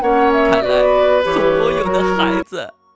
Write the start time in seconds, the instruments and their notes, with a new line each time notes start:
0.00 bassoon A#3, clarinet C#4, oboe C#5, flute F#5
0.32 flute E5
0.61 bassoon B3, clarinet F#4, oboe B4, flute D5
1.22 bassoon E3, clarinet G4, flute C#5
1.82 bassoon F#3, clarinet F#4, oboe A#4
2.14 clarinet E4